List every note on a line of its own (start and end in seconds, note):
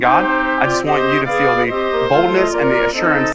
0.02 1.25 C4
0.02 0.62 D#4
0.02 0.85 G4
0.02 0.60 C5
0.60 0.83 F4
0.60 0.81 D5
0.84 1.26 G4
0.84 1.24 C5
0.84 1.25 D#5
1.24 1.67 B3
1.24 1.68 G#4
1.24 1.66 D5
1.24 1.67 F5
1.66 1.90 C4
1.66 2.11 G4
1.66 2.50 C5
1.66 2.09 D#5
1.91 2.11 A#3
2.11 2.51 A3
2.11 2.95 F4
2.11 2.32 F5
2.33 2.52 D#5
2.51 2.92 A#3
2.51 2.94 A#4
2.51 2.94 D5
2.92 3.33 C4
2.92 3.33 D#4
2.92 3.33 A4
2.92 3.33 D#5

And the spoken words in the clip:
God. I just want you to feel the boldness and the assurance